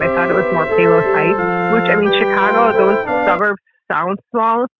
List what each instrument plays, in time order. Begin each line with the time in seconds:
0.00 tuba C4, trombone G4, horn C5, trumpet E5
0.33 tuba B3
0.68 tuba A3, trombone A4
1.04 tuba G3
1.37 tuba F3, trumpet F5
2.02 tuba G3, trombone G4, horn B4, trumpet G5
2.40 trombone F4
2.71 tuba A3, trombone E4, horn C5
3.04 tuba B3, trombone D4, horn D5, trumpet F5